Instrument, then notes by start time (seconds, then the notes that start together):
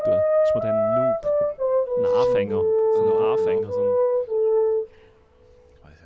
horn
0.00 D#5
0.60 E5
1.23 D5
1.58 C5
1.86 B4
2.47 A4
3.68 B4
4.27 A4